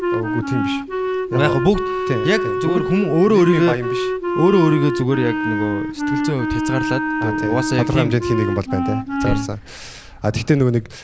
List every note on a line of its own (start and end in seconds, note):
0.00 0.21 F4
0.21 0.40 D#4
0.40 0.84 C#4
0.87 1.28 F#4
1.28 1.71 F4
1.71 3.32 F#4
3.34 3.77 F4
3.78 4.20 F#4
4.20 5.06 F4
5.06 5.93 D#4
5.95 6.34 D4
6.34 8.17 D#4
8.17 8.60 F4
8.65 9.04 C4
9.04 9.47 C#4